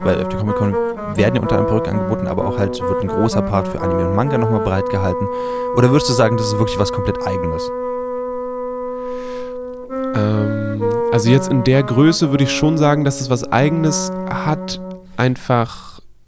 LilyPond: \new Staff \with { instrumentName = "bassoon" } { \time 4/4 \tempo 4 = 128 fis4 b8 ais8 gis8 fis8 e4 | fis4 b,4 b8 a8 g8 fis8 | e4 a4 b2~ | b1~ |
b1~ | b4 c'4 cis'4 ais4 | fis4 gis4 cis2~ | cis4 fis2. | }